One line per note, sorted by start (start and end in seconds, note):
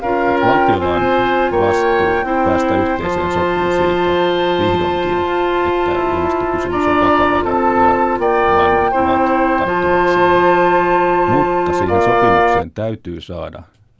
0.00 0.76 C#4
0.00 2.24 F4
0.00 0.76 A#4
0.00 0.37 F5
0.40 0.77 G5
0.78 1.50 C4
0.78 1.51 C5
0.78 1.51 G#5
1.50 2.23 A#3
1.50 2.25 C#5
1.50 2.99 G5
2.23 2.97 C4
2.23 2.98 E4
2.23 6.70 C5
2.98 5.21 F3
2.98 8.92 F4
2.98 6.69 A5
5.22 5.94 F4
5.94 6.68 E4
6.69 7.44 D4
6.69 7.44 D5
6.69 7.43 A#5
7.44 8.18 C4
7.44 8.18 A4
7.44 8.18 A5
8.18 8.92 A#3
8.18 8.90 D5
8.18 9.67 G5
8.90 9.64 C4
8.90 9.65 E4
8.90 11.87 C5
9.64 11.86 F3
9.64 12.61 F4
9.64 11.88 A5
11.87 12.62 A#3
11.87 12.61 D5
11.87 12.62 F5